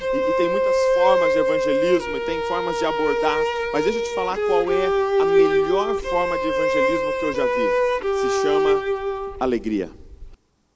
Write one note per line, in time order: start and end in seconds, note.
0.00 1.99 C5
1.99 4.33 A#4
4.35 4.66 G#4
4.66 6.00 G4
6.03 7.34 C5
7.34 8.01 B4
8.01 9.35 G4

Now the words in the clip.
E, e, tem muitas formas de evangelismo e tem formas de abordar, mas deixa eu te falar qual é a melhor forma de evangelismo que eu já vi se chama alegria.